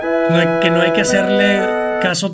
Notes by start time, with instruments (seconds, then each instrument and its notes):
0.00 tuba E4, trombone B4, horn E5, trumpet G#5
1.06 tuba B3, horn D#5, trumpet F#5
1.58 trombone A4